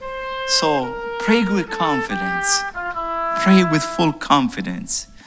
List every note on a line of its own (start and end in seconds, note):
0.00 0.82 C5
0.82 1.66 A#4
1.68 2.08 A4
2.08 2.71 G4
2.74 2.93 F4
2.93 4.19 E4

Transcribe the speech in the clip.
So pray with confidence. Pray with full confidence.